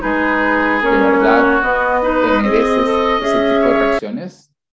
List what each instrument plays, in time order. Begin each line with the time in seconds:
0.00 bassoon G#3, clarinet D#4, oboe G#4, flute B4
0.81 bassoon A#3, clarinet C#4, flute C#5
1.19 oboe F#4
1.62 clarinet B3, bassoon B3, flute D#5
2.02 clarinet D#4, oboe B4
2.41 bassoon C4, clarinet G#4, oboe D#5
2.84 clarinet A4
3.18 bassoon C#4, clarinet G#4, flute E5
3.61 oboe C#5